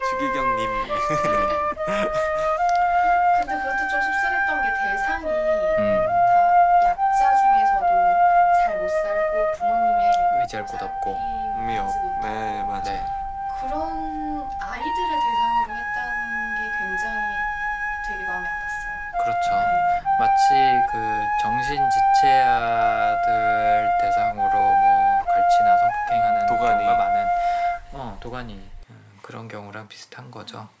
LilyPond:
\new Staff \with { instrumentName = "flute" } { \time 4/4 \tempo 4 = 69 c''4 d''4 dis''4 f''4 | g''2 dis''4 f''4 | g''4 f''4 dis''4 f''4 | g''1~ |
g''4 ais''4 gis''2~ | gis''2 f''4 g''4 | gis''4 g''4 f''2 | g''4 f''8. gis''16 f''2 | }